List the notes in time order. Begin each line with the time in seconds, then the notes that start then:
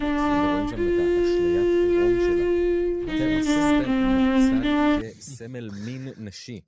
0.00 D4
0.77 F4
3.07 D#4
3.45 D4
3.85 C4
4.62 D4